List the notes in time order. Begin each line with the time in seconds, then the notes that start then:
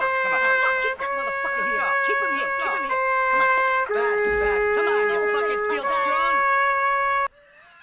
0.00 C5
0.99 C#5
2.89 C5
3.89 G#4
5.82 C#5